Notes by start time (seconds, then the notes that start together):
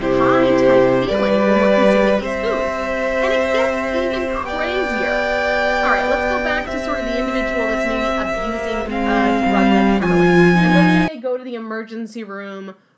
0.00 C3 E4 G4 C5
1.07 G3 G4 B4 D5
2.19 C4 C5 E5
4.41 B3 G5
4.48 D5
6.64 C4 C5 E5
8.33 A#3
8.85 G#3 C4 F5
9.45 G3
10.00 F3 F4 G#5
10.55 D#4